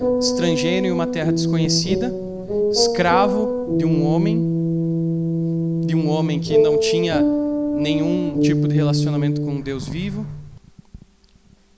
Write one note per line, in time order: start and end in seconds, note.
0.00 1.22 B3
1.22 1.84 E3
1.87 2.48 F#3
2.48 2.75 G#3
2.75 3.06 A#3
3.09 3.67 B3
3.67 6.45 E3
6.49 7.10 A3
7.11 8.34 D4
8.34 9.58 D3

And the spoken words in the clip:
estrangeiro em uma terra desconhecida, escravo de um homem, de um homem que não tinha nenhum tipo de relacionamento com Deus vivo.